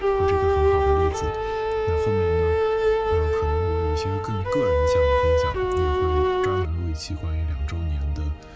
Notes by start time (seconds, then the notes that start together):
0.00 G4
1.12 A4
4.44 B4
5.54 F#4